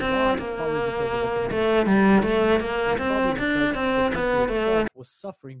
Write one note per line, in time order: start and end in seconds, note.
0.00 0.38 C4
0.38 1.50 A#3
1.51 1.86 A3
1.86 2.22 G3
2.22 2.60 A3
2.60 2.97 A#3
2.98 3.35 C4
3.38 3.74 D4
3.74 4.12 C4
4.14 4.48 B3
4.48 4.86 A3